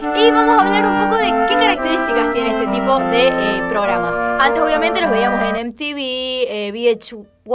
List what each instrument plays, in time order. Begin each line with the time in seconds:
0.00 bassoon D4, clarinet D4, oboe A4, flute F#5
0.60 bassoon G3, oboe A#4, flute G5
1.17 bassoon A3, clarinet C4, oboe A4, flute F5
1.47 bassoon B3, clarinet D4
1.74 bassoon C4, clarinet E4, oboe G4, flute E5
2.06 bassoon A#3, clarinet D4
2.32 clarinet C4, oboe C5
2.39 bassoon A3
2.64 bassoon G3, oboe A#4
2.93 bassoon F3, oboe A4, flute F5
3.26 flute D#5
3.56 flute D5
3.81 bassoon A#2, clarinet A#3, oboe F4
4.42 bassoon A#3
4.72 bassoon A3
5.02 bassoon G3, oboe G4, flute D#5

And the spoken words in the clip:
Y vamos a hablar un poco de qué características tiene este tipo de eh, programas. Antes, obviamente, los veíamos en MTV, eh, VH1,